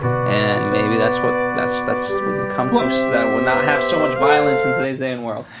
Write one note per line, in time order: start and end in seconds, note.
0.00 0.69 B2
0.00 2.11 F#4
0.00 2.79 B4
0.00 2.77 D5
0.69 2.08 B3
2.08 2.78 G3
2.08 4.19 G4
2.77 3.49 C4
2.77 4.85 C5
2.77 4.15 E5
3.49 4.19 B3
4.15 4.85 A3
4.15 4.85 A4
4.15 4.85 F5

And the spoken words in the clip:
And maybe that's what that's that's we can come Well- to that will not have so much violence in today's day and world.